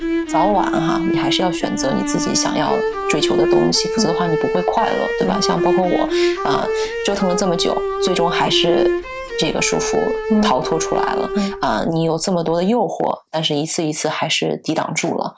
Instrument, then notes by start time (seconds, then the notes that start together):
viola
0.00 E4
0.26 D#4
0.55 E4
1.61 D4
2.66 A4
2.93 G4
3.19 F4
3.73 A4
4.77 A#4
5.31 G4
5.57 F4
5.83 D#4
6.09 F4
6.35 G4
6.63 A4
6.89 A#4
7.18 G#4
7.43 G4
8.49 F4
9.03 C5
9.29 A#4
9.55 A4
10.61 G4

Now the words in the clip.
早晚哈，你还是要选择你自己想要追求的东西，否则的话你不会快乐，对吧？嗯像包括我啊、折腾了这么久，最终还是。这个束缚嗯逃脱出来了嗯啊！你有这么多的诱惑，但是一次一次还是抵挡住了。